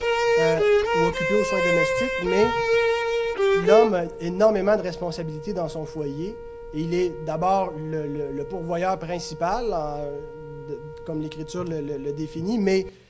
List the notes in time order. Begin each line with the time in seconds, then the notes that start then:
0.00 A#4
0.57 G#4
0.84 A#4
1.13 C5
2.24 A#4
3.36 G4
3.65 A4
3.93 A#4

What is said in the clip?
euh, ou occupé aux soins domestiques, mais l'homme a énormément de responsabilités dans son foyer. Il est d'abord le, pourvoyeur principal, comme l'Écriture le, définit, mais